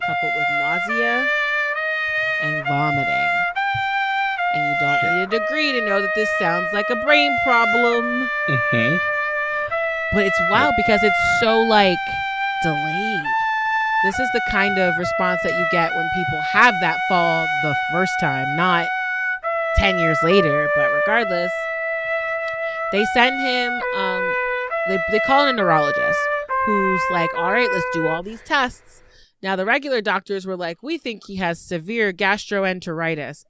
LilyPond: \new Staff \with { instrumentName = "trumpet" } { \time 4/4 \tempo 4 = 68 f''4 d''4 dis''4 f''4 | g''4 f''4 dis''2 | f''4 d''2 e''4 | f''4 g''2 a''4 |
fis''4 e''4 fis''2~ | fis''2 e''4 d''4 | e''2 fis''4 b'4 | e''4 d''4 c''4 b'4 | }